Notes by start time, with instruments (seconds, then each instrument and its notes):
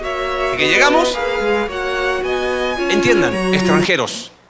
0.00 cello A#3, viola F#4, violin C#5 E5
0.58 cello B3, violin B4 D#5
1.12 cello A#3, viola G#4, violin F5
1.39 cello G#3
1.67 cello A#3, viola F#4, violin C#5 F#5
2.22 cello B3, violin D#5 G#5
2.75 cello C#4, viola F4, violin C#5
3.31 cello F#3, viola F#4, violin A#5
3.61 viola F4